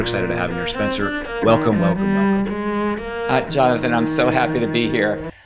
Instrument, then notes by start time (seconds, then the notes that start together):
cello
0.00 A#2
0.50 A#3
0.74 C4
1.01 D4
1.25 A#3
1.46 D#3
1.74 F3
1.96 G3
2.48 G#3
2.97 A#3
3.48 D#3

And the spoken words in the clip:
excited to have him here. Spencer, welcome, welcome, welcome. Uh, Jonathan, I'm so happy to be here.